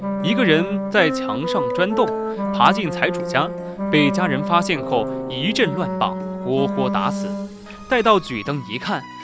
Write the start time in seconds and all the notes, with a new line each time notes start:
0.00 G3
0.94 C4
1.39 B3
1.88 A3
2.35 G3
2.83 F3
3.77 G3
4.72 C3
5.60 F#3
6.54 G3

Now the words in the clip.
一个人在墙上钻洞，爬进财主家，被家人发现后一阵乱棒，活活打死。待到举灯一看，